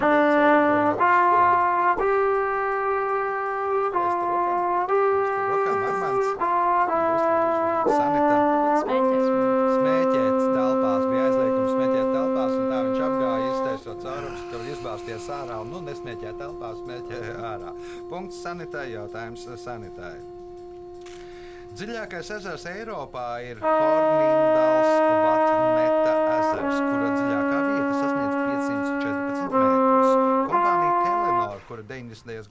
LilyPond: \new Staff \with { instrumentName = "trombone" } { \time 4/4 \tempo 4 = 61 d'4 f'4 g'2 | f'4 g'4. f'8 e'4 | d'4 c'2.~ | c'2 f'2~ |
f'1~ | f'1 | dis'2. cis'4~ | cis'2 c'4 f'4 | }